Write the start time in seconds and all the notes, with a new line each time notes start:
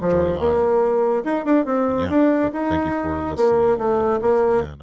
0.00 F3
0.39 A#3
1.24 D#4
1.45 D4
1.65 C4
2.09 D4
2.52 D#4
3.36 A#3
3.77 A3
4.21 A#3